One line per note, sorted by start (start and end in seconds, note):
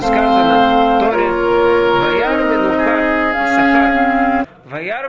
0.00 1.11 A3
0.00 1.10 C4
0.00 1.11 C5
0.00 1.12 F5
1.10 2.23 A#3
1.10 2.22 F4
1.10 2.77 A#4
1.10 2.21 C#5
2.21 3.35 C4
2.21 3.32 D#4
2.21 3.32 D#5
2.77 4.44 G#4
3.32 3.88 C#4
3.32 4.44 C#4
3.32 4.43 F5
3.91 4.44 C4